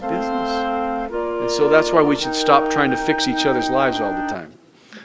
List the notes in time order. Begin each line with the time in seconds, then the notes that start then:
0.00 A3 C4 C5 F5
1.09 A#3 F4 A#4 D5
2.19 D#3 D#4 G5
3.29 D#4
3.86 D4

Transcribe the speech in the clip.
business. And so that's why we should stop trying to fix each other's lives all the time.